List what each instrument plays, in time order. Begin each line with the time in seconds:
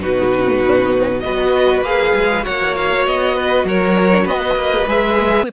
0.00 cello B2, viola D#4, violin F#4 B4
1.19 cello B3, viola F#4, violin B4 D#5
1.81 cello A#3, viola G#4, violin F5
2.15 cello G#3
2.42 cello A#3, viola F#4, violin C#5 F#5
2.76 violin F5
3.06 cello B3, violin D#5
3.35 violin B4
3.64 cello F#3, violin A#4 C#5
4.24 cello B3, violin B4 D#5
4.55 cello A#3
4.86 cello G#3, viola G#4, violin E5